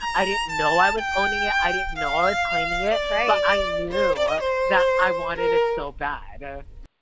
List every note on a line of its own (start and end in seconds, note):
0.00 0.49 A#5
0.49 0.97 A5
0.97 1.95 G5
1.95 2.91 F5
2.91 3.88 D5
3.91 4.16 C5
4.16 4.28 D5
4.28 4.39 D#5
4.39 5.35 C5
5.35 5.84 A#4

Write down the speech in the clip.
I didn't know I was owning it. I didn't know I was claiming it. Right. But I knew that I wanted it so bad.